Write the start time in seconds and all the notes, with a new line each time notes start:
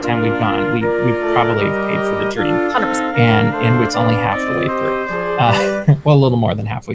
0.00 A#2 D4 F4 A#4
0.80 A#3 F4 A#4 D5
1.20 A3
1.55 G3 G4 D#5
2.34 D4 F4 A4 F5
2.74 C4 D#4
3.12 A#3 D4 A#4
3.51 A3 C5
3.91 B3 D5
4.28 C4 D#4 D#5
4.51 F4
4.68 G4 C5
5.06 F3 G#4 D5
5.45 G3 G4 B4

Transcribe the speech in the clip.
time we've gone, we we probably have paid for the Dream Hundred percent. and and it's only half the way through uh, well a little more than halfway